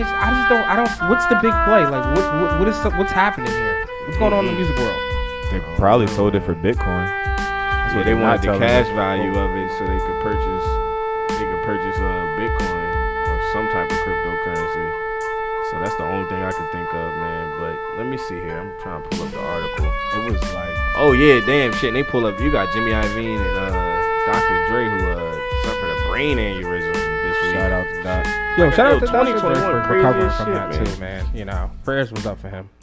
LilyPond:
\new Staff \with { instrumentName = "oboe" } { \time 4/4 \tempo 4 = 62 g'4 f'8 e'8 d'4 g'8 a'8 | b'2 a'4 g'4~ | g'4 a'2.~ | a'1~ |
a'1 | b'8 cis''8 d''2 cis''4 | b'8 a'4. b'4. a'8~ | a'4 gis'4 e'2 | }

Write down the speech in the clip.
It's, I just don't. I don't. What's the big play? Like what? What, what is what's happening here? What's going on in the music world? They probably know, sold it for. Bitcoin. That's Yeah, they wanted the telling me. cash value of it so they could purchase they could purchase uh Bitcoin or some type of cryptocurrency. So that's the only thing I could think of, man. But let me see here. I'm trying to pull up the article. It was like Oh yeah, damn shit. And they pull up. You got Jimmy Iovine and uh Dr. Dre who uh suffered a brain aneurysm this week. shout out to Doc. Yo, Like, shout out to 2021 for recovering from shit, that man. too, man. You know, prayers was up for him.